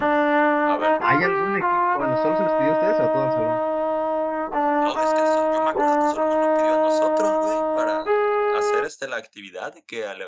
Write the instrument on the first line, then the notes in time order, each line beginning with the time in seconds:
trombone
0.00 D4
0.80 D#4
1.01 F4
1.23 G4
1.61 F4
1.99 D#4
4.53 D4
4.95 D#4
5.77 D4
6.16 D#4
8.05 G#4